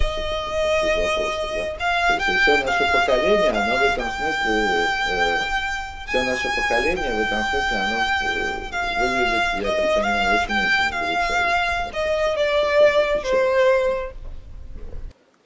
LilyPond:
\new Staff \with { instrumentName = "violin" } { \time 4/4 \tempo 4 = 136 dis''1 | f''4 g''4 f''4 dis''4 | f''4 g''2.~ | g''4.~ g''16 gis''2 g''16~ |
g''2.~ g''8. f''16~ | f''4.~ f''16 dis''4 f''4 g''16~ | g''8. f''2~ f''16 dis''4 | d''2 c''2 | }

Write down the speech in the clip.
есть это как бы без вопросов. Да. То есть и все наше поколение, оно в этом смысле, э, все наше поколение в этом смысле, оно э, выглядит, я так понимаю, очень-очень удручающе. Да. То есть это все как бы печально. Да. Вот. То